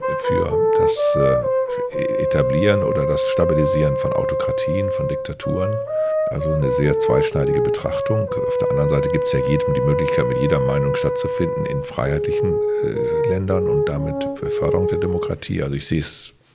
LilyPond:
\new Staff \with { instrumentName = "horn" } { \time 4/4 \tempo 4 = 125 c''8 b'8 a'4 d''4 c''8 b'8 | c''1~ | c''2.~ c''16 cis''8.~ | cis''16 dis''4 cis''8 b'8 a'4 gis'8.~ |
gis'16 cis''4 b'2~ b'8.~ | b'1~ | b'4 gis'2 ais'4 | gis'4 cis'4 gis'2 | }